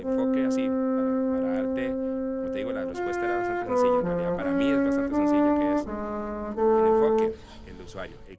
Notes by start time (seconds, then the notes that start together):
0.00 C4
2.93 F4
3.66 B3
4.02 F3
4.38 C#4
5.10 D4
5.85 G#3
6.55 A3